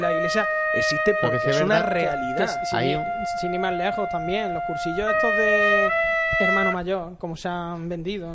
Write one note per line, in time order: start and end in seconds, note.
0.00 1.69 D#5
1.69 5.06 F5
5.06 5.88 D#5
5.88 6.73 E5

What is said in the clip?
la iglesia existe porque es, una realidad. sin, sin, ir más lejos también, los cursillos estos de hermano mayor, como se han vendido.